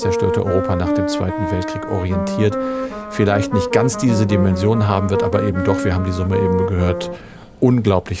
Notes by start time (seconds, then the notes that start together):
0.00 A#3
0.45 C4
0.83 D4
1.27 D#4
2.09 G3
2.48 C4
2.89 G#3
3.28 C#4
3.50 B3
3.69 A#3
3.91 G#3
4.06 F#3
4.28 F3
4.49 F#3
4.72 G#3
5.11 A#3
5.31 C4
5.52 C#4
5.93 G#3
6.29 A#3
6.77 F3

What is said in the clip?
zerstörte Europa nach dem Zweiten Weltkrieg orientiert. Vielleicht nicht ganz diese Dimension haben wird, aber eben doch, wir haben die Summe eben gehört, unglaublich